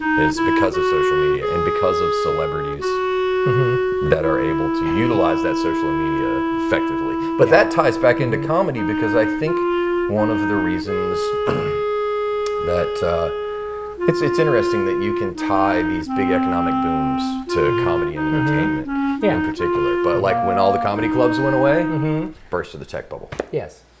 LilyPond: \new Staff \with { instrumentName = "clarinet" } { \time 4/4 \tempo 4 = 86 dis'8 e'8 fis'4 gis'2 | fis'2 e'2~ | e'1~ | e'8 dis'4 f'4 dis'4 gis'8~ |
gis'1 | f'2 dis'4 c'4~ | c'4 f'4 dis'4 cis'8 dis'8 | f'4 ais4 dis'2 | }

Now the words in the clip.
is because of social media and because of celebrities Mm-hmm. that are able to utilize that social media effectively. But that ties back into mm-hmm. comedy because I think one of the reasons that uh, it's it's interesting that you can tie these big economic booms to mm-hmm. comedy and entertainment Yeah. in particular. But like when all the comedy clubs went away, burst of the tech bubble Yes.